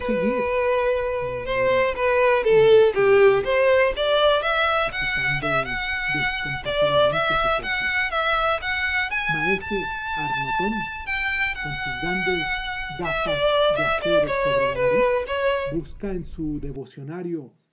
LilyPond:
\new Staff \with { instrumentName = "violin" } { \time 4/4 \tempo 4 = 122 b'2. c''4 | b'4 a'4 g'4 c''4 | d''4 e''4 fis''4 e''8 fis''8~ | fis''4. d''4 e''4 fis''8~ |
fis''8 e''4 fis''4 gis''4 a''8~ | a''2~ a''8 g''4 fis''8~ | fis''2~ fis''8 e''8 d''4 | e''8 d''8 cis''4 b'4 cis''4 | }